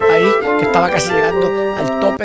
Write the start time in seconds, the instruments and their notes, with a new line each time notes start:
0.00 tuba A3, trombone A4, horn C5, trumpet E5
0.22 trombone G4, horn B4
0.41 tuba D4, trombone F4, horn A4, trumpet F5
0.63 tuba C4, trombone E4
0.85 tuba B3, trombone G4, horn D5, trumpet G5
1.05 tuba A3, horn F5, trumpet A5
1.30 tuba G3, horn C5, trumpet A#5
1.54 horn D5
1.76 tuba C4, horn E5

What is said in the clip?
país que estaba casi llegando al tope